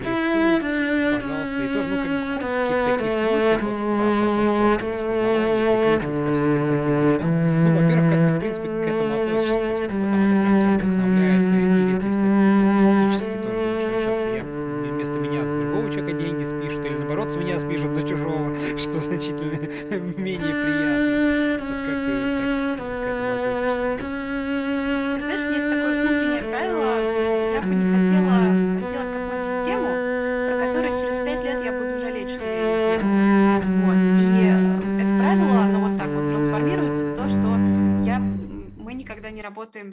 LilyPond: \new Staff \with { instrumentName = "cello" } { \time 4/4 \tempo 4 = 50 e'8 d'8 cis'4 b8 a8 gis4 | a4 d4 e4 a4~ | a16 g8. fis4 g4 a4 | d1~ |
d4 d'4 cis'4 b4 | cis'4 d'4 a4 fis4 | b2. a8 g8 | fis4 g4 d4 g,4 | }